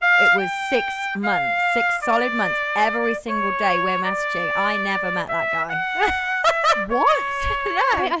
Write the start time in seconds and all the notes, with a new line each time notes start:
0.01 F5
0.38 G5
1.22 F5
2.01 D5
3.27 C#5
4.04 D5
5.27 E5
5.68 F#5
6.46 E5
6.67 D5
6.89 C#5